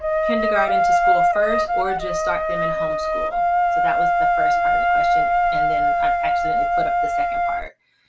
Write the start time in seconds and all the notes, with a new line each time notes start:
0.00 D#5
0.66 F5
1.32 D#5
1.67 F5
1.83 F#5
1.99 D#5
3.30 F5